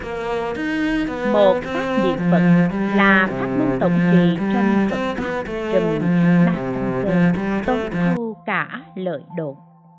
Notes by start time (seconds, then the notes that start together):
0.02 A#3
0.55 D#4
1.07 B3
1.64 C4
2.18 F3
2.70 G3
3.29 C3
3.80 F3
4.38 G3
4.89 C4
5.18 B3
5.46 A3
6.00 F3
6.53 C3
7.06 F3
7.36 G3
7.64 A3
7.92 F3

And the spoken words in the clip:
Một pháp niệm phật là pháp môn tổng trì trong phật pháp trùm khắp ba căn cơ, tốn thâu cả lợi độ.